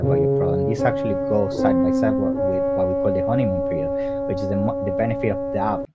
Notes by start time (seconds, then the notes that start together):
0.02 C#3
0.78 C#4
1.57 C4
2.34 C#4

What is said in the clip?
about your product. And this actually goes side by side with what we call the honeymoon period, which is the, the benefit of the